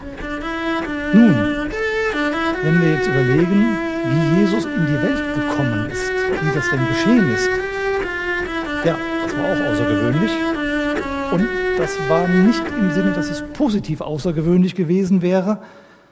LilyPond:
\new Staff \with { instrumentName = "cello" } { \time 4/4 \tempo 4 = 142 cis'8 d'8 e'4 d'2 | a'4 d'8 e'8 fis'2 | e'2. d'4~ | d'2 fis'4 g'8 f'8 |
e'4 fis'4 g'4 f'4 | e'8 d'8 e'4 d'2 | e'4 d'4 cis'4 fis'4 | g'4 fis'8 e'8 d'2 | }